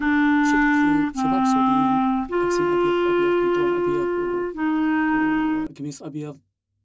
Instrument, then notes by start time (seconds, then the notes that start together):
clarinet
0.00 D4
1.14 C4
2.28 F4
4.53 D#4